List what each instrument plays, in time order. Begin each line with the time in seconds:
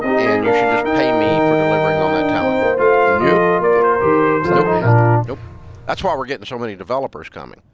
0.00 tuba C4, trombone D#4, trumpet D#5
0.06 horn G4
0.25 horn D#4, trombone G#4
0.42 tuba A#3, trombone D4, horn A#4, trumpet F5
0.83 tuba D#4, trombone D#4, trumpet G5
1.26 tuba D#3
2.00 tuba D#4
2.18 tuba D4
2.39 tuba C4, horn C5
2.61 tuba A#3
2.77 tuba A3, trombone F4, trumpet F5
3.20 tuba F3, horn A4, trumpet D#5
3.59 tuba A#3, horn A#4, trumpet D5
3.82 trumpet C5
4.00 tuba D#3, trombone G4
4.43 tuba F3, trombone F4, horn A4
4.65 trombone D#4
4.81 tuba A#2, trombone D4, horn F4, trumpet A#4